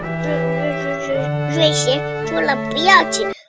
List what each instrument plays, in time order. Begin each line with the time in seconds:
0.00 double bass E3, cello G4, horn B4, trumpet E5
0.60 horn C#5
1.11 double bass D3, cello A4, horn D5, trumpet F#5
2.22 double bass A3, horn C#5, trumpet E5
2.76 cello G4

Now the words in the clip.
瑞瑞瑞瑞瑞贤说了不要紧，